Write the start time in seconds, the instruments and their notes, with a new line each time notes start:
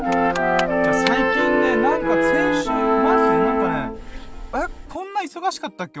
0.00 bassoon F3, clarinet C4, oboe A4, flute F5
0.33 clarinet B3, oboe G4, flute E5
0.66 clarinet C4, oboe A4, flute D5
1.02 flute C5
1.33 bassoon D3, clarinet F4, flute B4
1.98 bassoon E3, clarinet E4, oboe G#4
2.32 clarinet D4
2.63 bassoon A3, clarinet C4, oboe E4, flute A4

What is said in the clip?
や、最近ね、なんか先週、マジでなんかね、え、こんな忙しかったっけ？